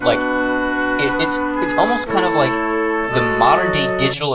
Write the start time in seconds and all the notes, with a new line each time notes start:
0.00 B2 D4 F#4 B4
1.04 B3
1.55 G#4
2.05 A3 E4 A4 C#5
3.09 G#3 F#4 D#5
3.61 F#3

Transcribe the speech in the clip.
like it, it's it's almost kind of like the modern day digital